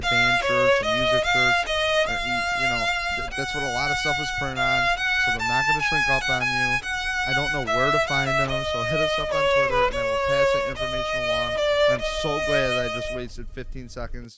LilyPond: \new Staff \with { instrumentName = "violin" } { \time 4/4 \tempo 4 = 145 f''4 cis''4 dis''4 f''4 | dis''4 f''2. | fis''2. f''4 | fis''4 a''4 gis''4 fis''8 gis''8~ |
gis''8 fis''2 e''4 fis''8 | e''8 dis''2 cis''4 b'8 | cis''2 dis''2 | d''4 dis''2. | }